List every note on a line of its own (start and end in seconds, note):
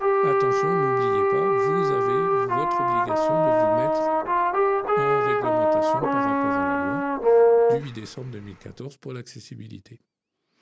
0.00 2.49 G4
2.49 3.07 F4
3.07 4.25 D#4
4.25 4.53 F4
4.53 4.83 G4
4.87 5.43 G#4
5.43 6.02 D#4
6.03 7.21 C#4
7.21 7.79 A#3